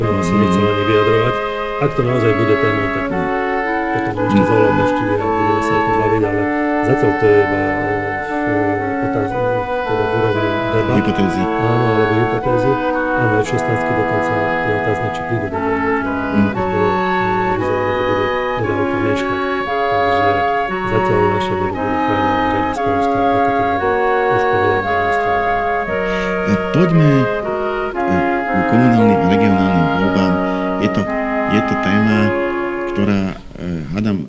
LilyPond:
<<
  \new Staff \with { instrumentName = "flute" } { \time 4/4 \tempo 4 = 58 dis''2 e''4 fis''4 | gis''4 a''4 fis''2~ | fis''2 e''8 fis''4.~ | fis''4 e''2. |
a''4 gis''2 f''4 | ais''4 gis''4 f''4 fis''4 | f''4 dis''2 f''4~ | f''4 dis''2 cis''4 | }
  \new Staff \with { instrumentName = "oboe" } { \time 4/4 c''2 cis''4 a'4 | b'4 cis''4 a'2~ | a'4 b'2 cis''4 | b'8 fis'8 gis'2 a'8 b'8 |
cis''4 dis''4 cis''2~ | cis''4 dis''4 cis''2~ | cis''2 c''8 ais'8 gis'4 | ais'2 gis'2 | }
  \new Staff \with { instrumentName = "clarinet" } { \time 4/4 gis'2. fis'8 e'8 | d'4 e'4 d'2~ | d'2 e'2 | dis'4 b2 cis'4 |
fis'2 f'8 fis'8 gis'4 | fis'4 dis'4 gis'4 fis'4 | gis'4 ais'4 gis'8 fis'8 f'8 dis'8 | cis'2 c'4 f'4 | }
  \new Staff \with { instrumentName = "bassoon" } { \time 4/4 gis2 cis'2 | b4 a4 d'4 d4 | d'8 cis'8 b8 a8 gis4 a4 | b4 e2 a8 gis8 |
fis4 b4 cis'4 cis4 | fis4 c'4 cis'4 ais4 | gis4 fis4 gis4 cis'8 c'8 | ais8 gis8 fis4 gis4 cis4 | }
>>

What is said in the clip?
tomu asi nechcel ani vyjadrovať. Ak to naozaj bude témou, tak mm. potom môžete zavolať na štúdia a budeme sa o tom baviť, ale zatiaľ to je iba e, v, otáz, teda v úrovni debat. Hypotézy. Áno, alebo hypotézy. Áno, F-16 dokonca je otázne, či prídu do dvoch rokov, lebo mm. už bolo avizované, že bude dodávka meškať. Takže Zatiaľ naše nebo bude chránené zrejme z Polska, ako to bolo už povedané aj ministrom obrany. Poďme k komunálnym a regionálnym voľbám. Je to, je to téma, ktorá, e, hádam,